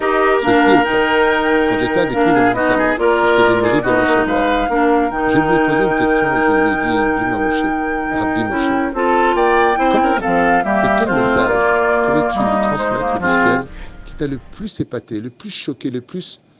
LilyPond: <<
  \new Staff \with { instrumentName = "flute" } { \time 4/4 \tempo 4 = 141 dis''4 f''4 g''2~ | g''4 f''4 dis''4 d''4~ | d''4 dis''4 f''2 | g''1~ |
g''1~ | g''4 a''4 g''2 | f''4 e''4 c''4 d''4~ | d''4 dis''4 c''4 gis'4 | }
  \new Staff \with { instrumentName = "oboe" } { \time 4/4 ais'1~ | ais'4. gis'8 fis'8 gis'8 ais'4~ | ais'8 gis'8 fis'4 b'4 ais'4~ | ais'1~ |
ais'1~ | ais'4 a'4 d''4 c''8 ais'8 | a'4 g'4 f'2~ | f'4 dis'2 f'4 | }
  \new Staff \with { instrumentName = "clarinet" } { \time 4/4 g'4 d'4 dis'2~ | dis'4 d'4 dis'4 f'4~ | f'4 dis'2 d'4 | dis'1~ |
dis'1 | e'4 f'2 e'4 | c'4 ais4 c'4 ais4~ | ais2 gis8 ais8 c'4 | }
  \new Staff \with { instrumentName = "bassoon" } { \time 4/4 dis'4 ais4 dis2~ | dis4 ais4 b4 ais4~ | ais4 b8 ais8 gis4 ais4 | dis1~ |
dis2. dis'4 | cis'4 c'4 ais4 c'4 | f4 g4 a4 ais4~ | ais4 g4 gis4 f4 | }
>>